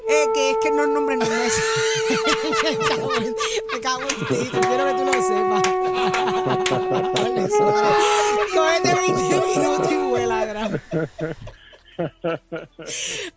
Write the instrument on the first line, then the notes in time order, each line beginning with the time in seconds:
saxophone
0.00 A4
4.49 F#4
7.47 G#4
8.47 F#4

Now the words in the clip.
Eh, que es que no nombres no me me cago en- me cago en ti, quiero que tú lo sepas. Ole, Suárez. Cógete 20 minutos y vuela, gran.